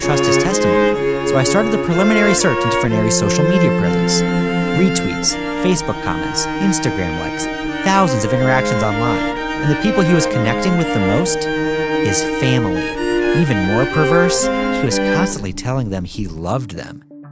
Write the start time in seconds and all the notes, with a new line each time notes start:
0.00 C#3 F4 G#4 C#5
0.48 G#3 D#4 C5
0.94 C#3 F4 C#5
1.90 A3 C5 F5
2.38 A#3 A#4 C#5
2.88 F3 A4 C5
3.83 C4 F5
5.28 A#3 D4 A#4
5.75 D#3 D#4 G5
7.45 D#4
7.67 D4
7.92 C4 C5
8.19 A#3
8.39 G#3 F5
8.87 A#3 D4 A#4
9.35 D#4 G5
9.62 D4
9.83 C4 C5
10.05 A#3
10.30 G#3 F5
10.78 A#3 D4 A#4
11.24 D#3 D#4 G5
12.26 D#4
12.73 G#5
12.94 D4 F4 A#5
13.21 G#5
13.40 D#4 G5
13.66 D4 F4
13.90 C4 G4 C5
14.15 A#3
14.39 G#3 C4 F5
14.86 G3 D4 B4 G5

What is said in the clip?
trust his testimony. So I started the preliminary search into Furnari's social media presence. Retweets, Facebook comments, Instagram likes, thousands of interactions online. And the people he was connecting with the most? His family. Even more perverse, he was constantly telling them he loved them.